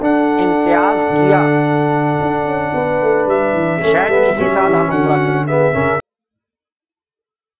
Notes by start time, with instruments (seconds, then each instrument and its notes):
0.00 tuba D4, trombone D4, horn A4, trumpet F#5
1.09 tuba D3
2.20 tuba D4
2.44 tuba C#4
2.73 tuba B3, horn B4
3.01 tuba A3
3.26 tuba G3, trumpet E5
3.53 tuba E3
3.80 tuba A3, trombone C#4, horn A4
4.07 tuba G3, trombone B3
4.36 tuba F#3, trombone C#4, horn G4
4.65 tuba E3
4.88 tuba D3, horn F#4, trumpet F#5
5.47 trombone B3, horn G#4, trumpet E5
5.72 tuba C#3, trombone C#4, horn A#4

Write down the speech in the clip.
امتیاز کیا کہ شاید اسی سال ہم عمرہ کریں گے۔